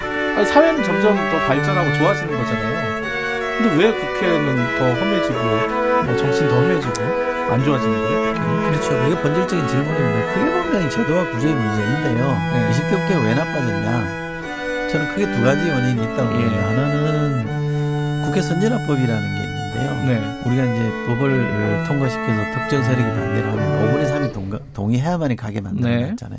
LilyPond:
<<
  \new Staff \with { instrumentName = "violin" } { \time 4/4 \tempo 4 = 79 d''4. e''8 fis''4 e''4 | fis''8 e''8 d''4 e''8 d''8 cis''8 b'8 | a'4 b'4 cis''4 b'4 | e''2. fis''4 |
gis''2. fis''4 | g''4 e''2 fis''4~ | fis''1 | e''2. d''4 | }
  \new Staff \with { instrumentName = "trumpet" } { \time 4/4 a'4 b'8 cis''8 d''4 cis''4~ | cis''4 b'2 e'4 | fis'4 e'2.~ | e'8 fis'8 gis'8 a'8 b'4 cis''8 b'8~ |
b'1~ | b'4 a'2.~ | a'2. b'4~ | b'4 a'4. g'8 fis'4 | }
  \new Staff \with { instrumentName = "cello" } { \time 4/4 fis'4 g'4 a'2 | fis'2 e'4 a8 b8 | cis'4 b4 a4 gis8 a8 | b8 cis'8 b4 e'4. dis'8 |
e'2. d'4~ | d'4 cis'2 d'4~ | d'1~ | d'2 cis'4 a4 | }
  \new Staff \with { instrumentName = "double bass" } { \time 4/4 d'4 g4 d4 a4 | ais4 b8 a8 gis4 a4 | fis4 gis4 a4 e8 fis8 | gis8 a8 e8 fis8 gis4 a8 b8 |
e2. b4 | g4 a2 d4~ | d2 d'8 cis'8 b8 a8 | g8 e8 a4 a,4 d4 | }
>>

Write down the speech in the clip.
아니, 사회는 점점 더 발전하고 좋아지는 거잖아요. 근데 왜 국회는 더 험해지고 뭐 정치는 더 험해지고 안 좋아지는 거예요, 국회는? 그렇죠. 그게 본질적인 질문입니다. 크게 보면 이 제도와 구조의 문제인데요. 네. 20대 국회가 왜 나빠졌냐? 저는 크게 두 가지 원인이 있다고 예. 봅니다. 하나는 국회 선진화법이라는 게 있는데요. 네. 우리가 이제 법을 통과시켜서 특정 세력이 반대를 하면 5분의 3이 동가, 동의해야만이 가게 만들어놨잖아요.